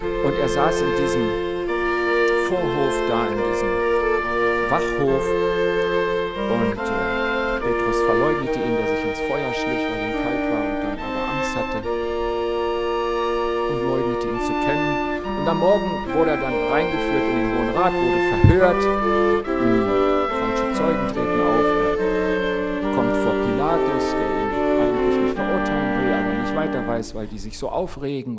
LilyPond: <<
  \new Staff \with { instrumentName = "oboe" } { \time 4/4 \tempo 4 = 71 c''2 d''4 c''4 | d''2 c''2 | f''4 d''4 g''2~ | g''4 a''4 ais''2~ |
ais''4 a''4 ais''4 g''4~ | g''4 a''4 d''4 e''4~ | e''4 d''4 c''4 ais'4 | a'2 g'2 | }
  \new Staff \with { instrumentName = "viola" } { \time 4/4 a'2 ais'4 c''4~ | c''8 ais'16 a'16 ais'4 a'4. ais'8 | c''4 ais'2.~ | ais'4 c''4 d''2~ |
d''2. c''4~ | c''2 b'8 a'8 g'4 | c''8 b'8 a'2 g'4~ | g'4 fis'4 d'2 | }
  \new Staff \with { instrumentName = "viola" } { \time 4/4 f'1~ | f'1 | c'4 f'4 dis'2~ | dis'2 f'2~ |
f'2. e'8 d'8 | e'4 f'4 g'8 f'8 e'8 d'8 | c'4 d'4 dis'8 d'4. | dis'4 d'8 c'8 ais2 | }
  \new Staff \with { instrumentName = "bassoon" } { \time 4/4 f2 ais4 a4 | ais4 ais,4 f4. g8 | a4 ais4 dis4 dis'4 | d'4 c'4 ais2~ |
ais4 d'4 g4 c'8 ais8 | a4 f4 g4 c'8 b8 | a8 g8 f4 fis4 g4 | c4 d4 g2 | }
>>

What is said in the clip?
Und er saß in diesem Vorhof da, in diesem Wachhof. Und äh, Petrus verleugnete ihn, der sich ans Feuer schlich, weil ihm kalt war und dann aber Angst hatte und leugnete ihn zu kennen. Und am Morgen wurde er dann reingeführt in den Hohen Rat, wurde verhört. Hm, falsche Zeugen treten auf. Er kommt vor Pilatus, der ihn eigentlich nicht verurteilen will, aber nicht weiter weiß, weil die sich so aufregen.